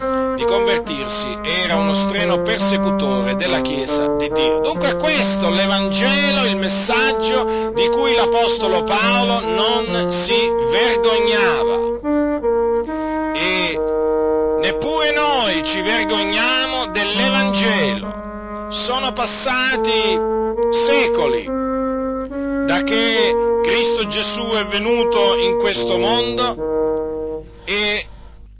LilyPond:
\new Staff \with { instrumentName = "bassoon" } { \time 4/4 \tempo 4 = 70 c'8 ais8 gis4 g8 f8 g4 | c8 d8 dis8 f8 g2 | a4 ais4 a8 g8 a8 f8 | ais2 d'8 ais8 dis'4 |
dis2 dis'2 | g4 gis2 a4 | ais4 c'4 cis'4 ais4 | gis4 ais4 ais,4 dis4 | }